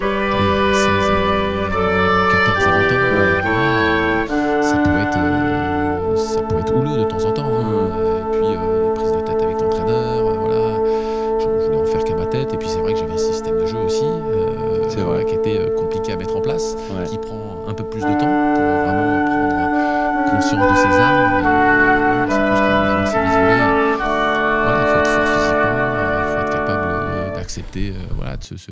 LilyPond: <<
  \new Staff \with { instrumentName = "flute" } { \time 4/4 \tempo 4 = 70 d''2. g''4~ | g''4 fis''2 e''4~ | e''1~ | e''1~ |
e''1~ | e''4 fis''2. | g''4 fis''4 e''4. d''8~ | d''1 | }
  \new Staff \with { instrumentName = "oboe" } { \time 4/4 b'2 d''2 | cis''4 a'2.~ | a'1~ | a'1~ |
a'1~ | a'1 | b'4 fis'4 b'4 a'4 | fis'1 | }
  \new Staff \with { instrumentName = "clarinet" } { \time 4/4 g'2 a'4 g'4 | e'4 d'2 cis'4~ | cis'1~ | cis'1~ |
cis'1~ | cis'4 d'2.~ | d'2. cis'4 | a1 | }
  \new Staff \with { instrumentName = "bassoon" } { \time 4/4 g2 fis4 e,8 e8 | a4 d2 a4~ | a1~ | a1~ |
a1~ | a4 d2 d'8 cis'8 | b4 a4 g4 a4 | d1 | }
>>